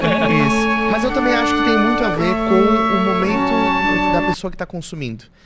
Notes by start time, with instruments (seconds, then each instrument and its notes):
0.00 double bass A3, saxophone A4, viola C#5, oboe G#5
1.07 double bass D4, viola D5, oboe F#5
2.18 double bass A3, viola C#5, oboe E5
3.27 double bass F#3, saxophone C#4, oboe A5
3.81 saxophone D4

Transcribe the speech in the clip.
isso. Mas eu também acho que tem muito a ver com o momento uhum. da pessoa que está consumindo.